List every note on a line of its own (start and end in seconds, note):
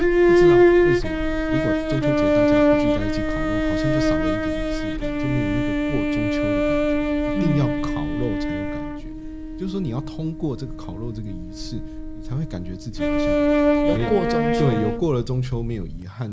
0.00 1.00 F4
1.03 2.01 D#4
2.01 2.99 D4
2.99 4.99 D#4
5.00 8.99 D4
8.99 12.98 D#4
12.98 13.98 D4
14.00 15.00 A#3